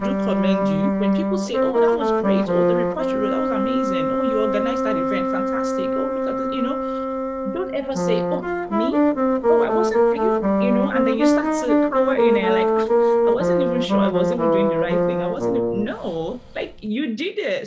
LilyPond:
\new Staff \with { instrumentName = "bassoon" } { \time 4/4 \tempo 4 = 121 g2. c'8 ais8 | a8 g8 f4 c'2~ | c'1~ | c'1 |
f4 f'8 e'8 d'8 c'8 ais8 a8 | ais8 a8 g4 c'8 d'8 dis'8 d'8 | c'8 ais8 a4 ais4 f4 | g8 f8 e4 f4 ais,4 | }